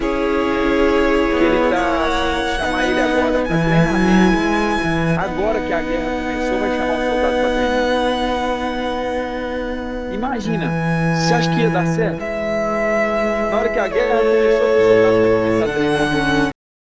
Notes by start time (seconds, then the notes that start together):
0.00 C#4 E4 G#4 C#5
1.31 B3
1.74 A#3 C#5 F#5
2.61 B3 D#4 B4
3.43 E3 E4 G#5
3.89 F#3
4.34 G#3
4.83 E3
5.20 B3 D#4 F#5
10.44 E3 E4 G#5
12.18 G#3 E5
13.91 A3 A4 C#5
14.78 A2
15.64 D3 D4 F#5
16.11 C#4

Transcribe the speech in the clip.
né? Que ele tá assim, chamar ele agora para treinamento. Agora que a guerra começou, vai chamar o soldado para treinar. Imagina, você acha que ia dar certo? Na hora que a guerra começou, que o soldado vai começar a treinar?